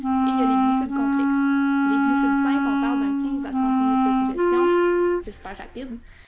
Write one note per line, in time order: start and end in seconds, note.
0.00 0.86 C4
0.86 3.47 C#4
3.49 4.34 C4
4.34 5.21 F4